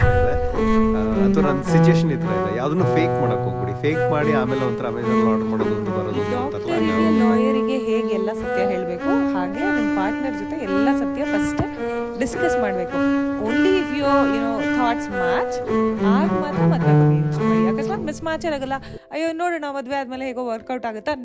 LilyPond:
\new Staff \with { instrumentName = "double bass" } { \time 4/4 \tempo 4 = 107 b4 a4 g8 fis8 e4 | fis4 b,2 b8 a8 | gis4 a4 gis8 fis8 gis4 | a2. b4 |
cis'4 d'2 cis'4 | d'4 ais4 b4 cis'4 | d'4 cis'4 d'4 b4 | a8 g8 fis8 e8 d4 a4 | }